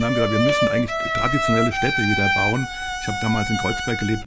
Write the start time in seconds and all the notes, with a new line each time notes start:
0.00 D5
0.88 E5
1.71 G5
2.54 F#5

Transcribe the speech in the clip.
und haben gesagt, wir müssen eigentlich traditionelle Städte wieder bauen. Ich habe damals in Kreuzberg gelebt,